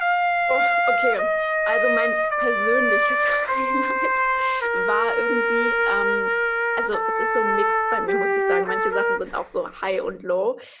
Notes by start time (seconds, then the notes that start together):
0.00 F5
1.17 D#5
2.30 D5
3.47 C5
4.61 A#4
6.92 A4
8.07 G4
8.66 A4
8.91 A#4